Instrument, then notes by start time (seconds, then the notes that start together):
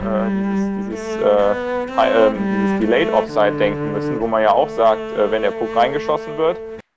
cello
0.00 G3
0.91 A3
1.42 B3
1.88 C4
2.35 G3
2.82 A3
3.27 D3
4.21 A3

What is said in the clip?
äh, dieses, dieses, äh, ähm, dieses Delayed Offside denken müssen, wo man ja auch sagt, äh, wenn der Puck reingeschossen wird,